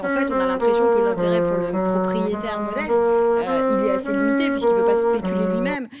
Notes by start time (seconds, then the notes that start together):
0.02 C#4
0.30 C4
0.59 A#3
1.15 F3
1.72 F#3
2.31 G#3
2.87 A#3
3.45 C4
4.03 C#4
4.60 A#3
5.22 F#3